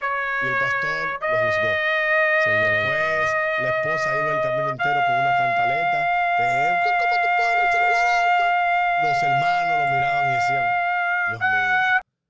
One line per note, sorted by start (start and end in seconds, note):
0.01 1.20 C#5
1.20 4.78 D#5
4.78 11.38 F5
11.39 11.99 F#5